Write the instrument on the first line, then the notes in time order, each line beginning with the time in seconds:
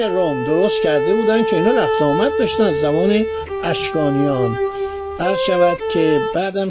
violin
0.00 A4
3.48 G4
5.20 C5
5.79 A4